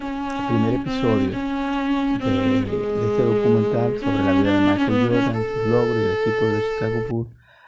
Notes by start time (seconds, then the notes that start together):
0.00 C#4
0.85 C4
1.33 C#4
2.20 C4
2.67 G#3
4.02 C#4
4.45 D4
4.77 C#4
4.88 B3
5.10 C#4
5.33 A4